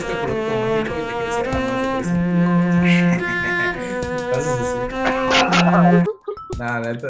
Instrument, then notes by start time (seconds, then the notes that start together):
cello
0.00 A#3
0.28 A3
0.87 A#3
1.44 C4
2.03 F3
3.19 F4
3.74 B3
4.90 C4
5.47 F3